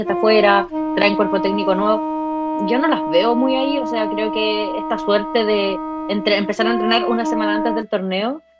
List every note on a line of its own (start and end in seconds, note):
0.00 0.65 F4
0.66 6.52 D#4
6.55 7.19 F4
7.19 7.83 D#4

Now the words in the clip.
hasta afuera, traen cuerpo técnico nuevo, yo no las veo muy ahí, o sea, creo que esta suerte de empezar a entrenar una semana antes del torneo